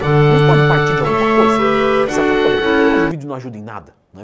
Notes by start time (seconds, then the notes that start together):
0.00 D3 A4 D5 F#5
1.03 A3 C#5 E5
1.57 G4 B4
2.06 D4 F#4 A4 F#5
2.60 C#4 E4